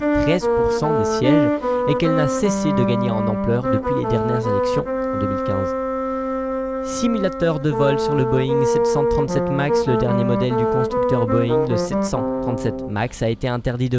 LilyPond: \new Staff \with { instrumentName = "bassoon" } { \time 4/4 \tempo 4 = 149 d'4 ais4 a4 d'4 | b4 c'4 g2~ | g4 c'8 b8 a4 b4 | c'1~ |
c'2. a4~ | a4 ais2 f4 | ais8 a8 g4 a4 b4 | c'8 dis8 f8 g8 c2 | }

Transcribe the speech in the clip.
13% des sièges et qu'elle n'a cessé de gagner en ampleur depuis les dernières élections en 2015. Simulateur de vol sur le Boeing 737 MAX, le dernier modèle du constructeur Boeing, le 737 MAX, a été interdit de